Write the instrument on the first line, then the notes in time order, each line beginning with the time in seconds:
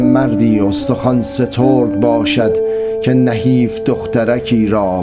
tuba
0.00 D4
0.79 C#4
1.59 D4
2.38 A3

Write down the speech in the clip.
مردی استخوان سترگ باشد که نحیف دخترکی را